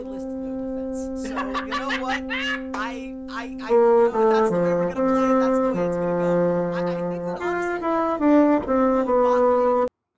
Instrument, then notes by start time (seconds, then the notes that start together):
bassoon
0.00 C4
3.68 A#3
4.12 A3
4.49 F3
4.95 C4
5.73 F3
7.39 F4
7.80 E4
8.19 D4
8.66 C4
9.05 B3